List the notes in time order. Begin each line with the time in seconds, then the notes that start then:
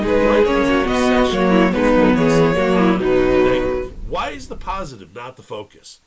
0.00 G#3 D#4 G#4
0.07 B4
0.45 A#3 C#4 C#5
0.68 F#4
0.85 B3 D#5
1.31 F#3 A#3 C#5
1.49 E4
1.72 G#3 B3 D#4 B4
1.95 F#3
2.14 E3 G#4 C#5
2.55 F#3 A#3 F#4
2.78 E4
3.00 B2 F#3 D#4 B4